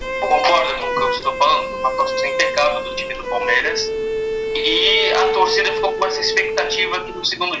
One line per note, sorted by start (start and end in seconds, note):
0.01 0.79 C5
0.79 1.20 B4
1.21 3.22 C5
3.22 3.63 B4
3.63 7.25 A4